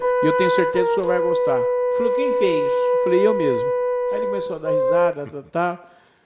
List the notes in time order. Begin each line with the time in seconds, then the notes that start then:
0.00 B4
0.73 A#4
1.02 B4
4.64 C5